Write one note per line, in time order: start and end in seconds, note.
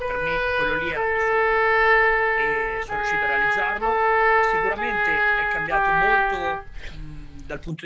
0.00 0.95 B4
0.95 2.86 A4
2.88 3.80 G#4
3.80 4.75 A4
4.76 5.70 G#4
5.70 6.65 G4